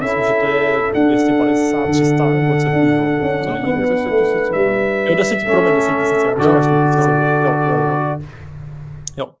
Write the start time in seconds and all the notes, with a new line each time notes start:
0.00 C#4 E4 A4 E5
0.90 D4 F#5
1.85 D3
2.72 D4
3.21 C#4
3.64 B3 B4
4.09 A3
4.52 G3 E5
5.43 A3 C#4 A4
6.37 D3 F#4 D5